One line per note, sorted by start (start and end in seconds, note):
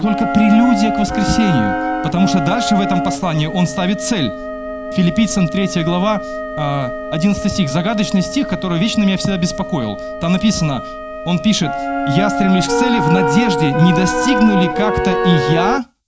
0.00 1.06 C#4
0.00 12.63 G#4
0.00 1.06 F5
1.06 2.12 C4
1.06 2.12 D#4
1.06 2.11 F#5
2.12 3.17 C#4
2.12 3.18 F5
3.17 11.59 G#3
3.17 11.59 C4
3.17 11.60 D#5
11.60 12.65 C#4
11.60 13.70 C#4
11.60 12.65 F5
12.65 13.70 A#3
12.65 13.71 A#4
12.65 15.78 F#5
13.70 14.73 B3
13.70 14.76 D#4
13.70 14.74 B4
14.73 15.78 A#3
14.73 15.78 F#4
14.73 15.78 C#5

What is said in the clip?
только прелюдия к воскресению, потому что дальше в этом послании он ставит цель. Филиппийцам 3 глава, 11 а, стих, загадочный стих, который вечно меня всегда беспокоил. Там написано, он пишет, «Я стремлюсь к цели в надежде, не достигну ли как-то и я...»